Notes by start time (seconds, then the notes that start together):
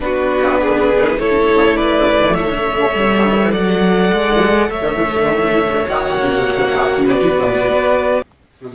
0.00 B3 D4 F#4 B4
0.60 G#4
1.19 A3 E4 A4 C#5
1.75 B4 D5
2.33 A4 C#5 E5
2.94 G3
3.51 F#3 D5 F#5
4.12 G#3
4.69 A3 C#5 E5
5.87 A#3 F#4 F#5
7.04 B3 B4 D5